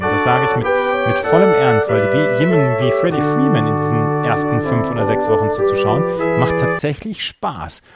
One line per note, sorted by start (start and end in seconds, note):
0.00 0.28 D4
0.00 0.62 F#4
0.00 0.62 A4
0.00 0.60 D5
0.28 0.59 C#4
0.62 1.24 B3
0.62 1.23 G4
0.62 0.91 B4
0.62 1.24 G5
0.91 1.22 C#5
1.23 1.87 A3
1.23 1.85 A4
1.23 2.47 D5
1.23 1.86 F#5
1.87 2.47 G3
1.87 2.50 B4
1.87 3.11 E5
2.47 3.09 A3
2.47 2.79 A4
2.47 3.10 C#5
2.79 3.10 G4
3.09 4.33 D3
3.09 4.64 F#4
3.09 4.96 A4
3.09 6.18 D5
4.33 4.64 D4
4.64 4.95 C4
4.64 4.95 E4
4.95 5.25 B3
4.95 5.57 D4
4.95 5.25 G4
5.25 5.56 A3
5.25 5.56 A4
5.57 5.86 G3
5.57 6.18 G4
5.57 6.79 B4
5.86 6.15 F3
6.15 6.77 E3
6.15 6.79 G#4
6.15 6.49 E5
6.49 6.79 D5